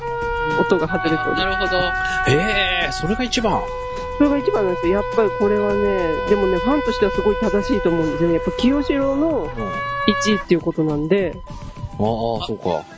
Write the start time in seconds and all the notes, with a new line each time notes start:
0.00 A#4
0.87 F#4
3.45 B4
9.56 C#5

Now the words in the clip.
うん。音が外れております。なるほど。ええそれが一番。それが一番なんですよ。やっぱりこれはね、でもね、ファンとしてはすごい正しいと思うんですよね。やっぱ清志郎のうん。あ1位っていうことなんで、あ、そうか。